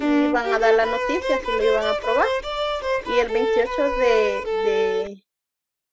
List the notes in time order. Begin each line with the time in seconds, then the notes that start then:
0.00 D4
0.43 G4
0.59 A4
0.82 B4
1.21 C5
1.44 B4
1.60 C5
1.80 D5
2.02 B4
2.22 C5
2.42 D5
2.81 C5
3.05 B4
3.27 A4
3.65 B4
4.44 A4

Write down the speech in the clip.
iban a dar la noticia si lo iban a aprobar. Y el 28 de, de